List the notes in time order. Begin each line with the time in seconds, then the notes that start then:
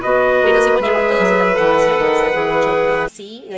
0.00 B3 F#4 B4 D#5
0.41 A#3
0.79 G#3 G#4 E5
1.18 F#3
1.52 E3 A4 F#5
1.98 D#3
2.33 E3 G#4